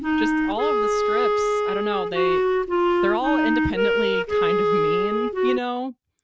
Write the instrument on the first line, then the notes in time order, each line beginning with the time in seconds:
clarinet
0.00 D#4
0.56 G#4
2.12 F#4
2.67 F4
3.19 D#4
3.73 A#4
4.27 G#4
5.33 F#4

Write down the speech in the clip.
just all of the strips, I don't know, they they're all independently kind of mean, you know?